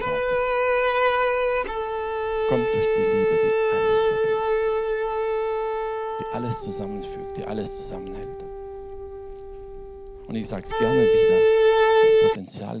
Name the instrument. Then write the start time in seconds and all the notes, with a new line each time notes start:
violin
0.00 B4
1.67 A4
6.60 G4
10.71 A4